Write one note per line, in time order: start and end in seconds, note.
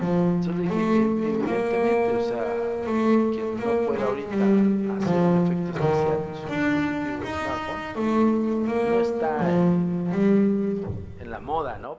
0.00 0.69 F3
0.69 1.42 A3
1.46 2.86 A#3
2.86 3.58 A3
3.58 3.95 A#3
3.96 4.31 G#3
4.31 5.03 G3
5.05 5.77 F3
5.80 6.49 D#3
6.49 7.21 D4
7.23 7.95 D#4
7.95 8.67 A3
8.67 9.39 A#3
9.39 10.11 F3
10.11 10.84 G3